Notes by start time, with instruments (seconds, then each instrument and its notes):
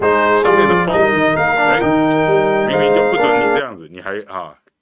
0.00 tuba G#3, trombone D#4, horn G#4, trumpet C5
0.43 tuba G3, trombone F4, trumpet D5
0.67 tuba F3
0.88 tuba G3, trombone D#4, horn A#4, trumpet D#5
1.12 tuba D#3
1.36 tuba A#3, trumpet F5
1.56 trombone D4
1.80 tuba D#3, trombone D#4, trumpet G5
2.26 tuba G3
2.69 tuba G#3, horn C5, trumpet F5
3.16 tuba A#3, trombone D4, horn A#4
3.40 horn G#4